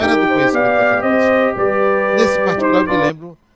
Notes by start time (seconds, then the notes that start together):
0.00 D#4 G4 A#4 G5
0.28 C5
0.52 B3 D5 F5
1.02 C4 C5 D#5
1.55 G3 B4 D5
2.57 D#4 C5
2.86 D4 F4 B4 D5